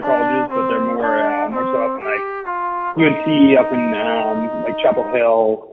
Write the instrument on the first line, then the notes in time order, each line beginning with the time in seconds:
trombone
0.02 D4
0.49 C4
1.01 D4
1.51 C4
2.01 G4
2.45 F4
2.98 D#4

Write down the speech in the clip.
of colleges, but they're more uh, more so up in like UNC, up in um, like Chapel Hill,